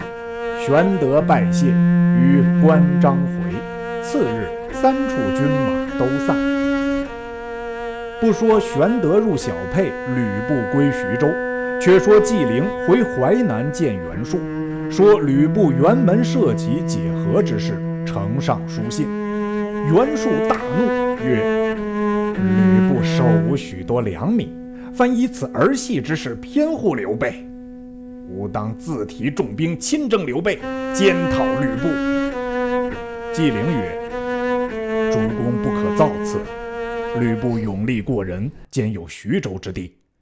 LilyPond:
\new Staff \with { instrumentName = "cello" } { \time 4/4 \tempo 4 = 51 ais4 f2 ais4 | c'4 cis'4 ais2 | b1 | dis4 e2. |
gis4 a8 b8 a8 gis8 fis8 e8 | b1~ | b2 c'4 cis'8 b8 | ais4 b8 a8 gis4 ais4 | }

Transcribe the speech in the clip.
玄德拜谢，与关张回。次日，三处军马都散。不说玄德入小沛，吕布归徐州，却说纪灵回淮南见袁术，说吕布辕门射戟解和之事，呈上书信。袁术大怒，曰：“吕布受吾许多粮米，反以此儿戏之事偏护刘备，吾当自提重兵亲征刘备，监讨吕布。”纪灵曰：“主公不可造次。”吕布勇力过人，兼有徐州之地，